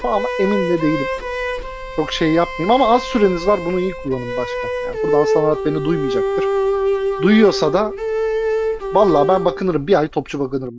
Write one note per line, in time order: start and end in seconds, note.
0.00 0.78 B4
0.78 1.19 C5
1.20 1.61 B4
1.62 4.08 C5
4.11 4.93 B4
4.93 5.53 A4
5.53 7.97 G4
7.97 8.79 A4
8.79 9.62 G4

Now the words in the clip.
falan ama emin de değilim. Çok şey yapmayayım ama az süreniz var bunu iyi kullanın başkan. Yani burada Hasan Arat beni duymayacaktır. Duyuyorsa da vallahi ben bakınırım. Bir ay topçu bakınırım